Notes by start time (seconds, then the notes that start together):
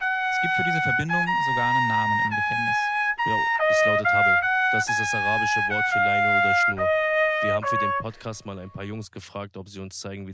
0.00 F#5
1.08 G#5
1.27 A#5
2.30 G#5
3.17 A#5
3.59 D#5
4.04 F5
4.42 F#5
4.86 G#5
5.70 F#5
5.91 F5
6.77 D#5
7.62 C#5